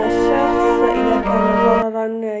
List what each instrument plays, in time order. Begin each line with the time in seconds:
0.00 bassoon A#2, viola D4, flute F4 A#4
0.61 bassoon A#3
0.91 bassoon G#3, viola C4
1.21 bassoon G3, viola A#3, flute A#4 D#5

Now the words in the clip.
الشخص إذا كان ضررا